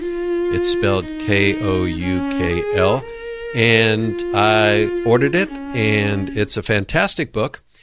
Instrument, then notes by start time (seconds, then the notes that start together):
viola
0.00 F4
1.01 D#4
2.00 C#4
2.50 G#4
3.00 A#4
4.01 F4
5.34 D#4
5.48 C#4